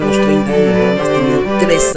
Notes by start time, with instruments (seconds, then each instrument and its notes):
0.00 cello G3, viola G4, violin B4 D5
0.47 cello F#3, violin A4, viola A4
0.73 violin B4
0.95 cello D3, viola G4, violin C5
1.23 viola F#4
1.44 cello G3, viola G4, violin B4
1.70 cello A3, violin C5